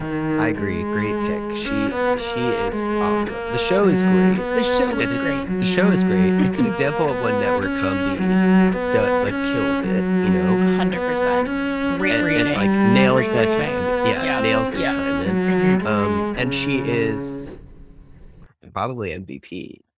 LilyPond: \new Staff \with { instrumentName = "cello" } { \time 4/4 \tempo 4 = 110 dis4 gis2 cis'8 b8 | ais4 gis4 ais4 fis4 | b4 cis'4 fis2 | ais4 b4 cis'4 fis4 |
b4 cis'4 fis2 | b4 cis'4 d'4 g4 | a4 b4 c'4 cis'4 | fis4 gis4 cis2 | }